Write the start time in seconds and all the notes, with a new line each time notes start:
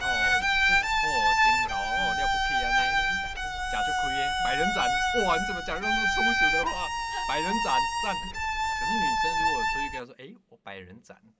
0.00 F#5
0.41 G5
0.83 A5
1.68 G5
3.36 F#5
5.81 G5
6.66 A#5
8.34 A5